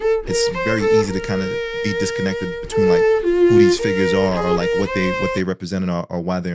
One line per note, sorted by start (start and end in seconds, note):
0.00 0.25 A4
0.28 0.54 A#4
0.54 0.79 C5
0.79 1.06 A4
1.08 2.70 A#4
2.71 3.23 A4
3.23 3.77 F4
3.78 4.32 A#4
4.36 4.60 G#4
4.60 4.86 A#4
4.86 5.40 C5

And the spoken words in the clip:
it's very easy to kind of be disconnected between like who these figures are or like what they what they represent or, or why they're